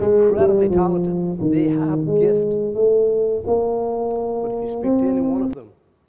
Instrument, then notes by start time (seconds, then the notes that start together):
tuba
0.00 G#3
0.38 G3
0.69 F3
1.40 D#3
2.06 G#3
2.74 A3
3.46 A#3
4.83 C4